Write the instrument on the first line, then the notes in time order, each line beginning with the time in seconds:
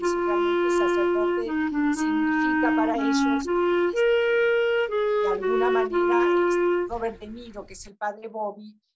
clarinet
0.00 F4
1.45 D#4
1.70 D4
1.94 D#4
2.93 C#4
3.44 F4
3.92 A#4
4.89 G#4
5.39 F#4
5.90 F4